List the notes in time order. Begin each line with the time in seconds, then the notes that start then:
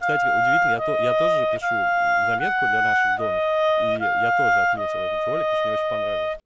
0.00 F5
0.77 D#5
1.61 F5
2.39 F#5
3.18 D#5
3.99 F5
4.76 D#5